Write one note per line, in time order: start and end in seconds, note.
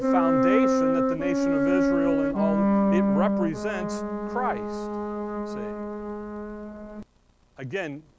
0.00 1.17 C4
1.17 2.34 C#4
2.34 3.51 G3
3.51 7.03 G#3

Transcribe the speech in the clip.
foundation that the nation of Israel and all it represents Christ. See again,